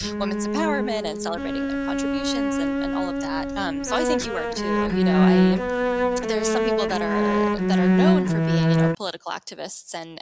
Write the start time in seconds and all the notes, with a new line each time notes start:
0.02 G#3
1.37 C#4
3.87 B3
4.23 A#3
4.56 G#3
4.90 F#3
5.56 B3
6.22 A3
6.92 G#3
7.57 F#3
8.28 E3